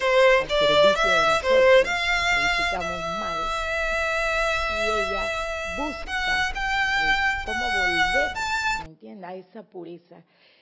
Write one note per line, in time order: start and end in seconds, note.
0.00 0.44 C5
0.49 0.95 D5
0.95 1.42 E5
1.42 1.84 C5
1.84 2.77 F5
2.80 6.05 E5
6.06 6.52 F#5
6.54 7.45 G5
7.45 8.34 F#5
8.34 8.81 A5